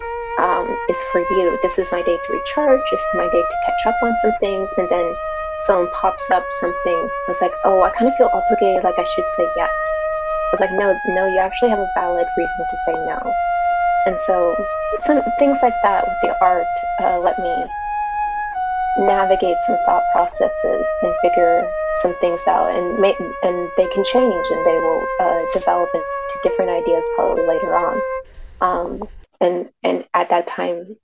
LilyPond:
\new Staff \with { instrumentName = "flute" } { \time 4/4 \tempo 4 = 68 ais'4 c''4 cis''4 dis''4 | f''4 dis''2 cis''4~ | cis''8 dis''8 f''4 dis''2 | gis''4 fis''2 f''4 |
dis''4 f''2~ f''8 fis''8 | gis''4 fis''4 f''4 dis''4 | f''8 dis''8 cis''2 c''4~ | c''4 cis''4 ais'4 c''4 | }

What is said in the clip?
um, is for you. This is my day to recharge. This is my day to catch up on some things. And then someone pops up something. I was like, oh, I kind of feel obligated, like I should say yes. I was like, no, no, you actually have a valid reason to say no. And so some things like that with the art uh, let me navigate some thought processes and figure some things out and and they can change and they will uh, develop into different ideas probably later on. Um, and and at that time